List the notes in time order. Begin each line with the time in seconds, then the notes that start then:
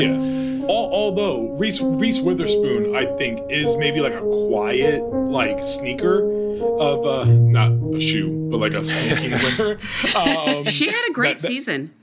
0.00 C4
0.59 C#4
1.79 C4
2.42 G#3
2.99 C#4
3.62 A#3
4.19 G#3
4.80 A#3
5.11 C4
5.42 C#4
5.98 G#3
6.59 A#3
7.22 A#2
7.81 D#3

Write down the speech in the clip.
Yeah. Al- although Reese Reese Witherspoon, I think, is maybe like a quiet like sneaker of uh not a shoe, but like a sneaking winner. Um, She had a great That- that- season.